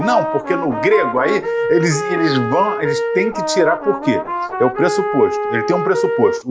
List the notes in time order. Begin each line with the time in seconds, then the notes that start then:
0.00 D#4
0.44 C#4
0.72 D#4
0.91 F4
1.19 C#4
1.42 A#4
1.90 G#4
2.83 A#4
3.33 D#4
3.81 C#4
4.01 D#4
4.26 F4
4.51 F#4
4.75 G#4
5.92 A#4